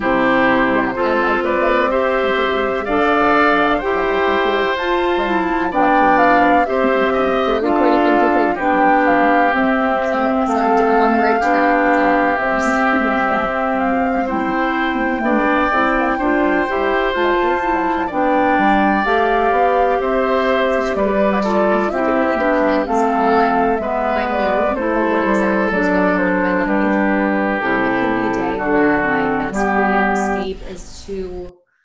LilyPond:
<<
  \new Staff \with { instrumentName = "flute" } { \time 4/4 \tempo 4 = 63 c''4. d''8 e''4 f''4 | g''4 a''4 g''8 f''8 e''4 | f''4 g''8 f''8 e''4 f''4~ | f''4 e''4. f''8 g''4~ |
g''2 a''4 g''4 | f''4 e''4 d''4 e''4 | f''4 e''8 d''8 c''4 d''8 c''8 | b'4 a'2 g'4 | }
  \new Staff \with { instrumentName = "oboe" } { \time 4/4 g'4 a'8 b'8 c''4 d''4 | c''2 d''4 c''8 dis''8 | a'4 g'2 a'4 | g'2. c''4 |
d''4 c''2 d''4~ | d''4 c''4 b'8 a'8 g'4 | a'4 b'4 a'2 | g'2 fis'4 g'4 | }
  \new Staff \with { instrumentName = "clarinet" } { \time 4/4 e'4 f'4 g'4 a'4 | g'4 f'8 e'8 d'4 g'4 | f'4 d'4 c'2 | d'4 c'2 e'4 |
d'8 e'8 f'8 g'8 f'8 e'8 d'4 | g'2~ g'8 f'8 e'8 d'8 | c'4 b4 e'4 d'4~ | d'4 e'4 d'8 c'8 b4 | }
  \new Staff \with { instrumentName = "bassoon" } { \time 4/4 c4 c'2 d'4 | e'4 f'4 b4 c'4 | d'4 b4 c'4 a4 | b4 c'2. |
b8 c'8 d'8 e'8 f'4 b8 g8 | a8 b8 c'4 g4 c'8 b8 | a4 gis4 a8 g8 fis4 | g4 c4 d4 g4 | }
>>